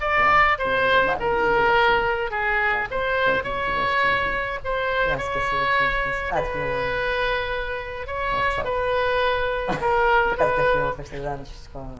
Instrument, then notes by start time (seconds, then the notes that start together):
oboe
0.00 D5
0.58 C5
1.19 A#4
2.30 G#4
2.90 C5
3.43 C#5
4.64 C5
5.17 C#5
6.35 B4
8.06 C#5
8.64 B4
9.80 A#4
10.37 B4